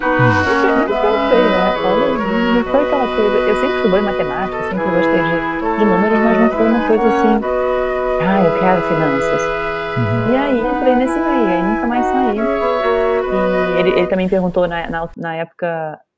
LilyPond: <<
  \new Staff \with { instrumentName = "flute" } { \time 4/4 \tempo 4 = 136 b'4 cis''8 dis''8 e''4 dis''4 | cis''2 dis''2~ | dis''2~ dis''8. b'4~ b'16~ | b'8. cis''4 dis''4 e''8 gis''8 fis''16~ |
fis''8. dis''2 e''4~ e''16~ | e''1 | fis''4 gis''2 fis''4 | e''2 dis''2 | }
  \new Staff \with { instrumentName = "oboe" } { \time 4/4 fis'2 b'2~ | b'4 ais'4 b'2~ | b'2~ b'16 a'8 gis'4~ gis'16~ | gis'8. a'2 b'4 cis''16~ |
cis''8. b'2.~ b'16~ | b'1~ | b'1 | cis''2 b'2 | }
  \new Staff \with { instrumentName = "clarinet" } { \time 4/4 dis'4 cis'4 b8 cis'8 dis'8 b8 | gis'4 fis'2.~ | fis'2~ fis'8. e'4~ e'16~ | e'4.~ e'16 fis'4 e'8 dis'8 cis'16~ |
cis'8. fis'2 gis'4~ gis'16~ | gis'1 | dis'4 e'2 fis'4 | gis'4 fis'2. | }
  \new Staff \with { instrumentName = "bassoon" } { \time 4/4 b4 ais4 gis4 fis4 | e4 fis4 b,2~ | b,2~ b,8. e4~ e16~ | e8. a4 gis8 fis8 gis4 ais16~ |
ais8. b2 e4~ e16~ | e2. gis4 | b4 e'2 dis'4 | cis'8 b8 ais4 b2 | }
>>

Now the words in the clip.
nem, nem, pensei, né? Olha, não foi aquela coisa. Eu sempre fui boa em matemática, sempre gostei de, de números, mas não foi uma coisa assim. Ah, eu quero finanças. Uhum. E aí entrei nesse meio, aí nunca mais saí. E ele, ele também perguntou na, na, na, época,